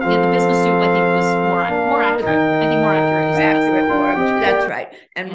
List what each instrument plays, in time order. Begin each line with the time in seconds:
0.00 tuba F3, trombone C4, horn A4, trumpet F5
1.67 tuba A#3, trombone D4, horn A#4
2.20 tuba D#3, trombone D#4, trumpet G5
3.34 tuba D#4
3.88 tuba D4, trombone F4
4.15 tuba C4, trombone G4, horn D#5
4.43 tuba A#3, horn D5